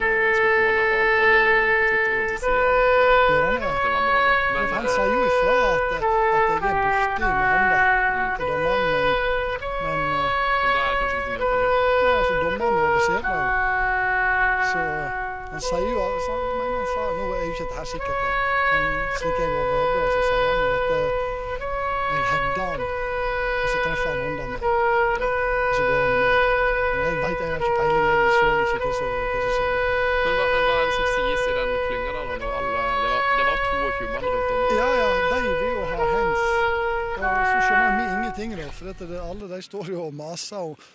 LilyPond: \new Staff \with { instrumentName = "oboe" } { \time 4/4 \tempo 4 = 50 a'2 b'4 cis''4 | b'4 a'8 g'8 fis'4 b'4 | cis''4. b'4 ais'8 fis'4~ | fis'4 b'2 cis''4 |
b'2 cis''4 b'4~ | b'8 ais'8 b'2 ais'4 | b'2. cis''4~ | cis''8 b'4. ais'4 fis'4 | }